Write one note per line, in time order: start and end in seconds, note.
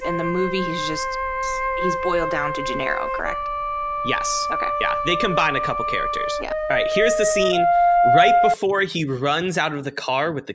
0.00 3.21 C5
3.23 6.44 D5
6.45 7.52 D#5
7.52 8.54 F5